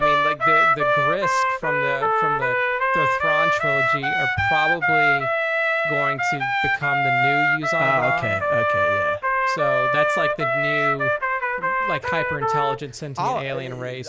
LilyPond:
\new Staff \with { instrumentName = "trumpet" } { \time 4/4 \tempo 4 = 150 d''4 e''4 d''4 c''4 | b'4 a'4 b'4 c''4 | d''4 e''4 fis''4 g''4 | f''4 e''2~ e''8 f''8 |
g''4 f''2 e''4 | f''8 e''8 d''2 c''4 | d''2 e''4. d''8 | c''8 b'8 c''4 b'4 a'4 | }